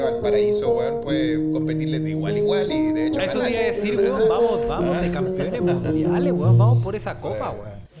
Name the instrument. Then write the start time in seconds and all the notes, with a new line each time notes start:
tuba
0.00 A#3
0.21 G#3
0.64 A#3
1.07 D#3
2.26 G#3
2.69 D#4
3.12 C#4
3.33 B3
3.55 A#3
3.75 G#3
3.94 G3
4.16 A3
4.35 A#3
4.77 F3
5.17 F#3
5.59 F3
5.84 D#3
6.03 F3
6.42 A#2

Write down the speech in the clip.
Valparaíso, weón, puede competirles de igual a igual y de hecho. Eso te iba a decir, weón. weón, vamos, vamos Ah. de campeones mundiales, weón, vamos por esa copa, Sí. weón.